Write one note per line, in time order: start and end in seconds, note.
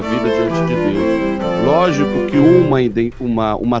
0.00 0.46 A3
0.00 0.71 E4
0.00 0.48 A4
0.00 0.25 D5
0.25 0.48 C5
0.48 0.94 E3
0.48 0.72 G4
0.48 0.93 B4
0.71 0.93 D4
0.71 0.93 F4
0.93 1.18 A3
0.93 1.85 C4
0.93 1.39 E4
0.93 1.40 C5
1.18 1.41 G3
1.40 1.88 F3
1.40 1.86 A4
1.40 2.30 D5
1.88 2.32 G3
1.88 2.33 B3
1.88 2.11 G4
2.11 2.32 F4
2.30 2.79 C3
2.30 2.79 G3
2.30 2.78 E4
2.30 2.76 C5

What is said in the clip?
vida diante de Deus. Lógico que uma, uma, uma